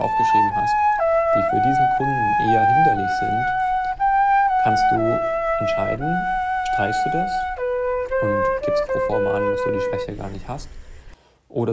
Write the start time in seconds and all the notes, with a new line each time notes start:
0.00 A5
0.50 G#5
0.99 E5
1.48 F#5
1.99 G#5
2.47 G5
2.94 F#5
3.99 G5
4.47 F#5
4.97 E5
5.99 F#5
7.57 B4
8.10 C5
8.60 D5
8.88 C5
9.10 B4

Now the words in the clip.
aufgeschrieben hast, die für diesen Kunden eher hinderlich sind, kannst du entscheiden, streichst du das und gibst pro forma an, dass du die Schwäche gar nicht hast. Oder